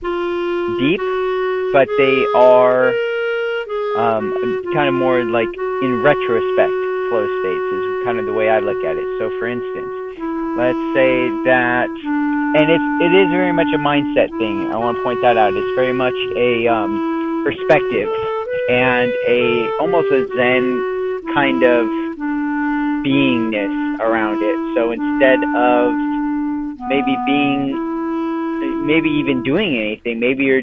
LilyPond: \new Staff \with { instrumentName = "clarinet" } { \time 4/4 \tempo 4 = 65 f'4 fis'4 gis'4 ais'4 | gis'8 fis'8 f'4 fis'2~ | fis'2. e'4~ | e'4 d'2~ d'8 e'8 |
fis'2 e'4 fis'8 a'8 | b'4 a'8 g'8 fis'4 e'4 | d'4 e'8 d'8 e'4 d'4~ | d'4 b4 e'2 | }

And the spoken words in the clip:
deep but they are um, kind of more like in retrospect flow states is kind of the way I look at it. So, for instance, let's say that and it's it is very much a mindset thing. I want to point that out. It's very much a um, perspective and a almost a Zen kind of beingness around it. So instead of maybe being maybe even doing anything, maybe you're